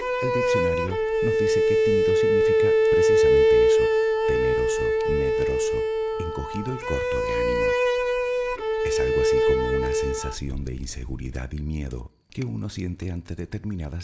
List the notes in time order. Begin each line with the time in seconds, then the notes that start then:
0.00 B4
0.89 A4
6.81 B4
8.58 A4